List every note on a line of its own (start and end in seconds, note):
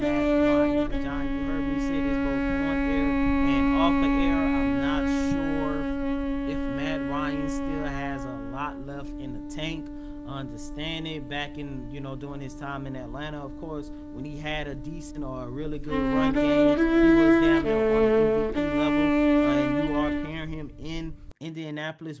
0.00 0.88 D4
0.91 8.84 C#4
8.84 15.89 D4
15.89 16.34 C4
16.34 16.77 D4
16.77 17.64 E4
17.64 18.52 A3
18.55 20.31 D4